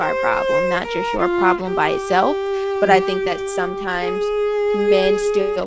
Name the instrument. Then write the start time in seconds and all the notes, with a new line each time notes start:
violin
0.00 C5
0.83 A#4
1.19 F4
1.65 G4
3.99 G#4